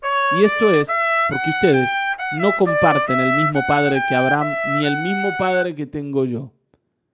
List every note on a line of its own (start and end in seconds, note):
0.02 0.43 C#5
0.43 0.86 D5
0.87 1.31 E5
1.31 1.73 F#5
1.73 2.17 G5
2.18 2.39 F#5
2.39 2.61 E5
2.65 3.07 D5
3.07 3.51 E5
3.54 3.93 F#5
3.93 4.37 G5
4.40 4.83 E5
4.83 5.68 F#5